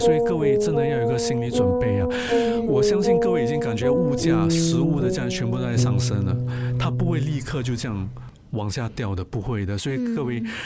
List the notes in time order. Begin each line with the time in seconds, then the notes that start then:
0.00 A#3
0.38 G#3
0.73 A#3
1.53 B3
2.28 A#3
2.66 G#3
3.03 A#3
3.81 B3
4.20 E3
4.98 F#3
5.75 B2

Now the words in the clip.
所以各位真的要有一个心理准备啊！我相信各位已经感觉物价、食物的价全部都在上升了，它不会立刻就这样。往下掉的不会的，所以各位